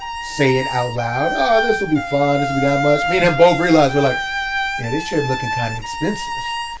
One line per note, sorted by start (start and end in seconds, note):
0.00 0.97 A#5
0.98 1.94 G5
1.94 3.88 F5
3.88 4.83 G5
4.83 5.79 A5
5.82 6.77 A#5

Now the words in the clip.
say it out loud. Oh, this will be fun. This will be that much. Me and him both realized we're like, yeah, this trip looking kind of expensive.